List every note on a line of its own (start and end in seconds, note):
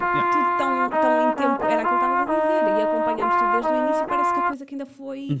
0.00 0.90 F4
0.91 1.36 D#4
1.36 1.59 C#4
1.61 1.83 D#4
1.83 2.27 F4
2.27 3.18 D#4
3.20 3.62 F4
3.62 4.08 D#4
4.08 4.53 F4